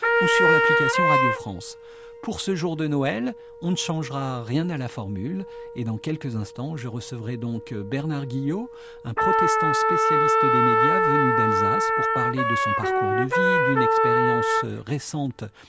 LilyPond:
\new Staff \with { instrumentName = "trumpet" } { \time 4/4 \tempo 4 = 131 ais'2 c''4 ais'4~ | ais'1~ | ais'1~ | ais'1~ |
ais'1 | a'1~ | a'2. cis''4 | fis'4 b'4 a'2 | }